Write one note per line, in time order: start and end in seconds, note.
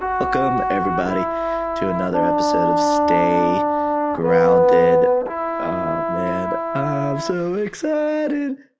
0.00 1.05 F#4
1.07 2.11 E4
2.11 4.20 D4
4.20 5.25 B3
5.26 7.36 E4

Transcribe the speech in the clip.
Welcome, everybody, to another episode of Stay Grounded. Oh, man, I'm so excited.